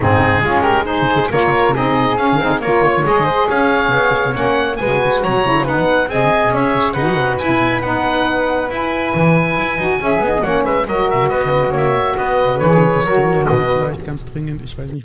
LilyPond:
<<
  \new Staff \with { instrumentName = "oboe" } { \time 4/4 \tempo 4 = 138 gis'4. ais'8 c''4 cis''4 | dis''4 f''4 cis''4 dis''4 | f''2 fis''4 gis''4 | ais''4 fis''4 gis''4 e''4 |
fis''4 gis''4 fis''2 | gis''1 | fis''8 e''8 dis''8 e''8 dis''4 e''4 | dis''4 cis''2 dis''4 | }
  \new Staff \with { instrumentName = "flute" } { \time 4/4 dis'4 f'8 g'8 gis'4 ais'4 | gis'2 ais'8 cis''4 c''8 | cis''2. b'4 | cis''4 b'4 dis''4 cis''4 |
b'1~ | b'2. e''8 dis''8 | cis''8 b'8 ais'4 b'4 cis''4 | b'2 ais'4 b'4 | }
  \new Staff \with { instrumentName = "saxophone" } { \time 4/4 c'4 cis'4 dis'4 f'4 | dis'4 cis'8 dis'8 f'4 gis'4~ | gis'2 cis'4 fis'4~ | fis'8 e'8 dis'4 gis'2 |
fis'4 e'4 dis'2 | e'2~ e'8 fis'8 gis'4 | cis'4 fis'2.~ | fis'4 gis'4 fis'2 | }
  \new Staff \with { instrumentName = "double bass" } { \time 4/4 gis,4 gis2 ais4 | c'4 cis'8 c'8 ais4 gis4 | cis'4 b4 ais4 gis4 | fis4 b4 c'4 cis'4 |
dis'4 e'4 b2 | e'4 e4 e'8 dis'8 cis'8 b8 | ais8 gis8 fis4 b4 ais4 | b4 e4 fis4 b,4 | }
>>